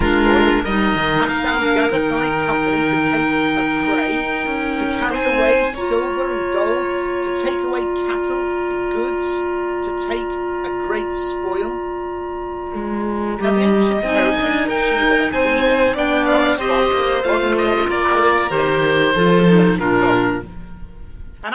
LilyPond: <<
  \new Staff \with { instrumentName = "oboe" } { \time 4/4 \tempo 4 = 94 ais'4 dis''4 f''4 g''4~ | g''1 | gis''4 ais''2.~ | ais''1~ |
ais''1~ | ais''2 gis''4 g''4 | gis''4 g''8 f''8 dis''4 f''8 dis''8 | d''4 c''2 ais'4 | }
  \new Staff \with { instrumentName = "violin" } { \time 4/4 f'4 ais'2.~ | ais'1 | c''4 cis''2. | d''1~ |
d''1~ | d''4 dis''2 ais'4 | c''4 d''4 c''2 | ais'2 a'4 f'4 | }
  \new Staff \with { instrumentName = "clarinet" } { \time 4/4 d'4 dis'4. d'8 dis'4~ | dis'1~ | dis'4 f'2.~ | f'1~ |
f'1~ | f'4 g'4 dis'2~ | dis'4 d'4 g'4 f'4~ | f'4 g'4 f'8 dis'8 d'4 | }
  \new Staff \with { instrumentName = "cello" } { \time 4/4 gis4 g8 dis8 ais4 dis4~ | dis2 dis'4 cis'4 | c'4 ais2.~ | ais1~ |
ais1 | gis4 g4 c'8 d'8 dis'4 | c'4 b4 c'8 ais8 a4 | ais4 dis4 f4 ais,4 | }
>>